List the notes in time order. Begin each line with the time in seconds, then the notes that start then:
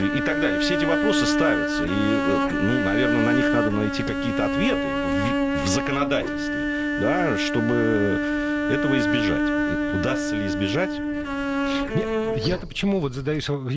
0.00 D4
1.87 C#4
2.50 D4
3.71 C#4
6.25 D4
11.24 C#4
11.88 A3